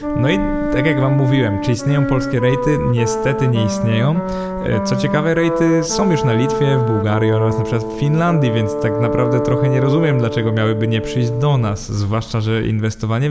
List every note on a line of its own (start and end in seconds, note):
0.00 1.76 D4
1.76 2.35 C#4
2.36 2.95 B3
2.95 3.52 A3
3.52 4.11 G3
4.12 4.70 F#3
4.70 5.28 G3
5.33 5.88 E3
5.88 7.05 A3
7.06 8.24 A2
8.24 11.77 D3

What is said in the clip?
No i tak jak Wam mówiłem, czy istnieją polskie rejty? Niestety nie istnieją. E, co ciekawe, rejty są już na Litwie, w Bułgarii oraz na przykład w Finlandii, więc tak naprawdę trochę nie rozumiem, dlaczego miałyby nie przyjść do nas, zwłaszcza, że inwestowanie